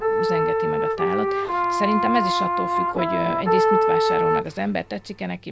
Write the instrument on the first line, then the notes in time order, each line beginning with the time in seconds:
trombone
0.00 A4
0.97 G4
1.47 F4
2.97 E4
3.45 A4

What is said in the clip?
zengeti meg a tálat. Szerintem ez is attól függ, hogy egyrészt mit vásárol meg az ember, tetszik-e neki,